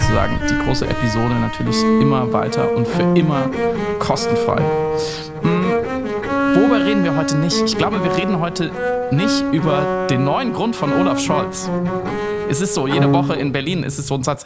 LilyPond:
\new Staff \with { instrumentName = "double bass" } { \time 4/4 \tempo 4 = 144 dis'4 d'4 dis'2 | a2 ais4 f4 | c'8 ais8 gis4 ais4 dis4~ | dis4 gis8 ais8 c'8 gis8 cis'4~ |
cis'2 a8 gis8 fis4~ | fis4 b4 cis'4 fis4~ | fis2 cis'4 fis4 | f8 fis8 gis2 cis4 | }